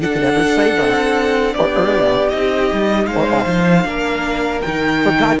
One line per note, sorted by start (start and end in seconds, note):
0.00 0.77 D4
0.00 2.29 D4
0.00 1.54 A4
0.00 1.54 F#5
0.79 1.54 C4
1.54 2.31 B3
1.54 3.10 G4
1.54 2.29 D5
2.29 2.71 C4
2.29 3.83 D#4
2.29 3.06 D#5
2.72 3.06 G3
3.06 3.45 G#3
3.06 3.87 C5
3.06 4.60 F5
3.46 3.84 F3
3.83 4.61 A#3
3.83 4.60 D4
3.83 5.39 A#4
4.61 5.39 D#3
4.61 5.39 D#4
4.61 5.38 G5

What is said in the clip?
you could ever save up or earn up or offer. For God